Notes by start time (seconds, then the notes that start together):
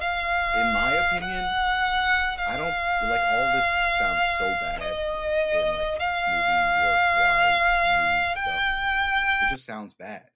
0.00 F5
1.21 F#5
2.37 F5
4.80 D#5
5.99 F5
8.35 G5